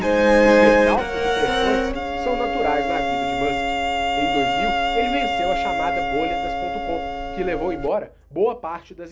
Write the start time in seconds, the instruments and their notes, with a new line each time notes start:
0.00 cello G#3, viola D#4, violin C5 G#5
0.97 cello A#3, viola A#4, violin C#5 F#5
1.45 cello C4
1.91 cello C#4, viola G#4, violin F5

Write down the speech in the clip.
Os percalços e pressões são naturais na vida de Musk. Em 2000, ele venceu a chamada bolha das .com, que levou embora boa parte das